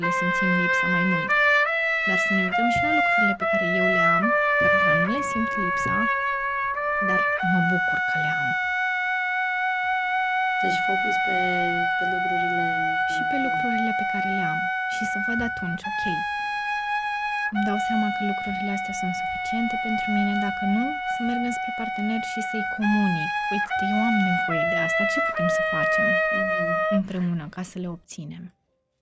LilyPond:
\new Staff \with { instrumentName = "trumpet" } { \time 4/4 \tempo 4 = 71 c''4. d''8 e''4 f''4 | e''4 d''4 cis''2 | d''8. fis''2.~ fis''16~ | fis''1~ |
fis''2~ fis''8. gis''4~ gis''16~ | gis''8. fis''2.~ fis''16~ | fis''2. gis''4 | fis''4 e''4 dis''2 | }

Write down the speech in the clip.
le simțim lipsa mai mult. Dar să ne uităm și la lucrurile pe care eu le am, cărora nu le simt lipsa, dar mă bucur că le am. Deci focus pe, pe lucrurile... Și pe lucrurile pe care le am. Și să văd atunci, ok, îmi dau seama că lucrurile astea sunt suficiente pentru mine, dacă nu, să merg înspre partener și să-i comunic. Uite, eu am nevoie de asta, ce putem să facem uh-huh. împreună ca să le obținem?